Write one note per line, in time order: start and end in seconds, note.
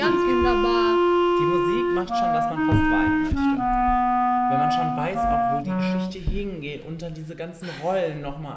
0.00 2.05 F4
2.06 2.52 A#3
2.52 3.29 D#4
3.31 3.55 C#4
3.55 5.09 B3
5.11 5.62 A#3
5.62 6.13 F#3